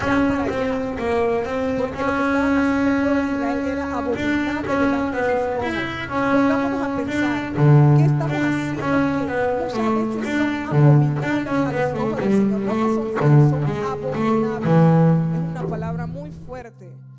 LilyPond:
\new Staff \with { instrumentName = "double bass" } { \time 4/4 \tempo 4 = 123 cis'4 c'4 ais4 c'4 | cis'1~ | cis'8 d'4 cis'4 b4 e'8~ | e'8 cis'2 d'4 d8~ |
d4 d'4 cis'4 b4 | a4 d'4 d4 d'8 cis'8 | b8 a8 g4 a4 d4 | gis4 a4 e2 | }